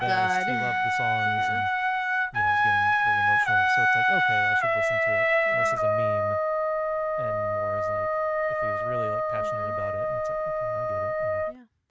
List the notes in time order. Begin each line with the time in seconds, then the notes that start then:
0.00 F#5
2.33 G#5
3.46 F#5
4.62 E5
5.76 D#5